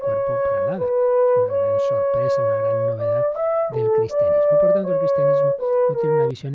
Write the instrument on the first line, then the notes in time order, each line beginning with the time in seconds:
horn
0.00 C#5
0.77 B4
1.48 C#5
2.98 D5
3.35 E5
3.72 A4
4.09 D5
4.84 C#5
5.59 B4
5.94 A#4